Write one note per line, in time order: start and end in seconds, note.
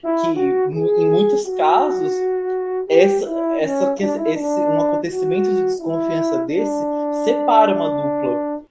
0.03 0.35 E4
0.35 0.71 F#4
0.72 1.44 G#4
1.44 2.87 F#4
2.87 3.23 G4
3.26 3.61 E4
3.61 3.97 C#4
4.00 4.17 D4
4.17 4.34 E4
4.34 5.06 D4
5.06 5.79 F#4
5.79 6.47 E4
6.47 8.64 D4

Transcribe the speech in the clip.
Que em muitos casos essa, essa, esse, um acontecimento de desconfiança desse separa uma dupla